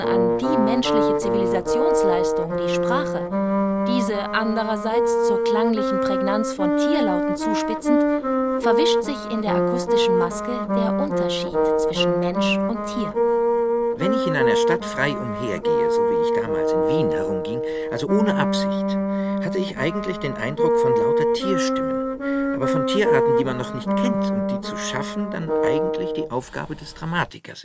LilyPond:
\new Staff \with { instrumentName = "bassoon" } { \time 4/4 \tempo 4 = 73 ais,8 c8 d8 ais,8 dis4 f4 | g4 gis4 ais4 c'4 | d'4 dis'8 d'8 c'8 ais8 gis8 f8 | ais8 gis8 g8 f8 dis8 f8 g8 gis8 |
ais4 c'8 ais8 gis4 ais4 | dis2 g2 | gis4 ais4 c'4 cis'8 c'8 | ais8 gis8 g4 gis4 dis4 | }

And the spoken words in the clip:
an die menschliche Zivilisationsleistung, die Sprache, diese andererseits zur klanglichen Prägnanz von Tierlauten zuspitzend, verwischt sich in der akustischen Maske der Unterschied zwischen Mensch und Tier. Wenn ich in einer Stadt frei umhergehe, so wie ich damals in Wien herumging, also ohne Absicht, hatte ich eigentlich den Eindruck von lauter Tierstimmen, aber von Tierarten, die man noch nicht kennt und die zu schaffen dann eigentlich die Aufgabe des Dramatikers